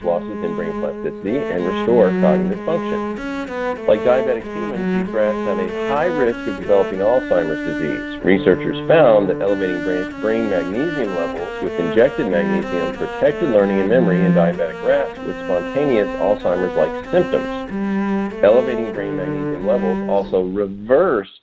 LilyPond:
\new Staff \with { instrumentName = "cello" } { \time 4/4 \tempo 4 = 95 gis2 a8 gis8 fis4 | gis4 cis'8 b8 a4 gis8 fis8 | gis4 a8 b8 cis'8 a8 d'4~ | d'4 d2 d'4 |
cis'4 d'8 c'8 ais8 a8 ais8 g8 | c'8 ais8 a8 g8 f4 ais4 | c'2 b4 c'4 | g4 a4 d4 g4 | }